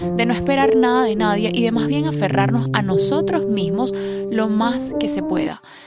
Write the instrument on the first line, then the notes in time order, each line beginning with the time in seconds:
tuba
0.00 F3
0.60 A3
1.17 F3
1.72 D3
2.29 C3
2.88 G3
4.60 C4
4.92 D4
5.21 D#4